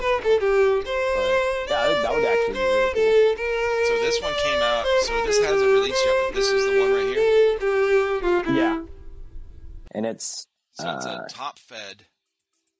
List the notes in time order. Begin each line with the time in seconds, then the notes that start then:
0.00 B4
0.23 A4
0.40 G4
0.85 C5
1.67 D5
2.09 A#4
2.54 C5
2.93 A4
3.36 A#4
4.21 D5
4.83 C5
5.06 A#4
5.27 G#4
5.47 G4
5.89 C5
6.34 G4
7.14 A4
7.60 G4
8.22 F4
8.45 E4